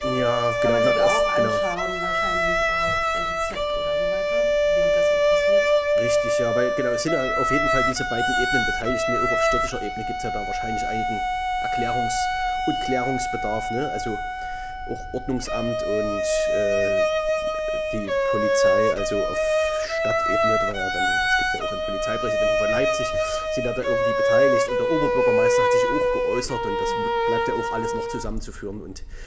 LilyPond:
\new Staff \with { instrumentName = "violin" } { \time 4/4 \tempo 4 = 68 d''2 e''2 | d''1 | e''4 fis''4 e''4 fis''4~ | fis''1~ |
fis''4. dis''2~ dis''8~ | dis''8 cis''4 dis''4 e''4 fis''8~ | fis''8 dis''2~ dis''8 cis''4 | b'2 ais'2 | }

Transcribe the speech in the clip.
Ja, das genau. Kann man sich das, auch genau. anschauen, genau. wahrscheinlich auf LIZ oder so weiter, wen das interessiert. Richtig, ja, weil genau, es sind ja auf jeden Fall diese beiden Ebenen beteiligt. Ne? Auch auf städtischer Ebene gibt es ja da wahrscheinlich einigen Erklärungs- und Klärungsbedarf. Ne? Also auch Ordnungsamt und äh, die Polizei, also auf Stadtebene, weil ja dann, es gibt ja auch einen Polizeipräsidenten von Leipzig, sind ja da irgendwie beteiligt und der Oberbürgermeister hat sich auch geäußert und das bleibt ja auch alles noch zusammenzuführen. Und